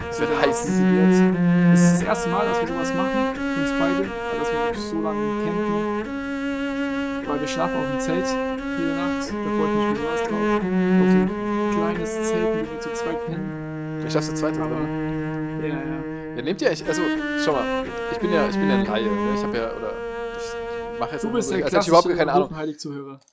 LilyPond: \new Staff \with { instrumentName = "cello" } { \time 4/4 \tempo 4 = 89 ais4 fis4 f4 ais4 | c'4 cis'4 ais4 gis4~ | gis4 cis'4.~ cis'16 c'4~ c'16~ | c'8. cis'4 gis4 ais8 gis8 fis16~ |
fis8. gis4 a4 ais4 dis16~ | dis1~ | dis4 dis'8 d'8 c'8 ais8 gis8 g8 | gis4 ais2. | }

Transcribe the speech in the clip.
Es so dermaßen heiß. motiviert. Es ist Ja. das erste Mal, dass wir sowas machen, für uns beide, also dass wir wirklich so lange campen, weil wir schlafen auch im Zelt jede Nacht. Da freue ich mich besonders drauf. Auf so ein Mhm. kleines Zelt, in dem wir zu zweit pennen. Ich darf zu zweit da drin. Aber ja, ja. Ja, nehmt ihr eigentlich, also, schau mal, ich bin ja, ich bin ja ein Laie, ne? Ich habe ja, oder ich mache jetzt Du bist so, der als hätte ich überhaupt klassische keine Ahnung. Hochenheilig-Zuhörer.